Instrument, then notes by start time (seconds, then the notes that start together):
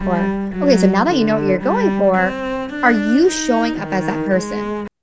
cello
0.00 G3
0.53 F#3
1.09 D3
1.60 G3
2.16 C4
2.69 D4
3.25 D#4
3.77 D#3
4.32 G#3